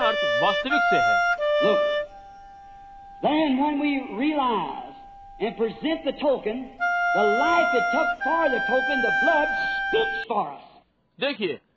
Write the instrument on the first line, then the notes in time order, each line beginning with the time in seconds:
clarinet
0.00 D5
0.69 F5
1.38 D5
2.05 G5
6.79 F5
8.19 G5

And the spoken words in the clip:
अर्थ वास्तविक से है। देखिए